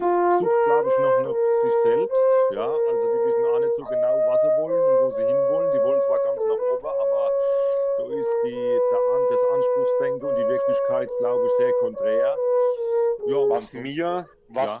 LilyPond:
\new Staff \with { instrumentName = "horn" } { \time 4/4 \tempo 4 = 141 f'4 ais'4 c''4 ais'4~ | ais'4 c''4 ais'2~ | ais'4 dis''2 c''4 | cis''2. a'8 b'8 |
cis''2. ais'4 | b'1 | cis''2 b'2 | cis''4 b'4 ais'4 gis'4 | }